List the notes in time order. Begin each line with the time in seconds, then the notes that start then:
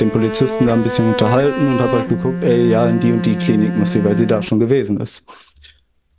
0.00 A3
0.71 B3
1.41 C4
2.05 F3